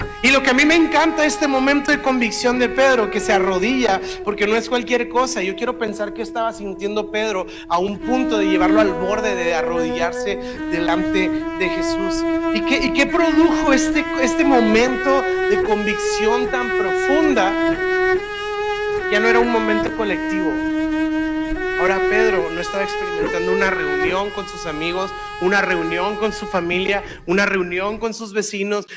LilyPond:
\new Staff \with { instrumentName = "cello" } { \time 4/4 \tempo 4 = 71 gis'2. fis'4~ | fis'4 e'2.~ | e'4. dis'4 b4.~ | b8 dis'4 e'2 dis'8~ |
dis'8 e'4 fis'4 gis'4 fis'8~ | fis'8 e'8 fis'8 gis'4 fis'8 e'8 dis'8~ | dis'4. fis'4 gis'4 a'8 | fis'8 gis'2.~ gis'8 | }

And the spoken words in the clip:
Y lo que a mí me encanta este momento de convicción de Pedro, que se arrodilla, porque no es cualquier cosa. Yo quiero pensar que estaba sintiendo Pedro a un punto de llevarlo al borde de arrodillarse delante de Jesús. ¿Y qué, y qué produjo este, este momento de convicción tan profunda? Ya no era un momento colectivo, Ahora Pedro no estaba experimentando una reunión con sus amigos, una reunión con su familia, una reunión con sus vecinos.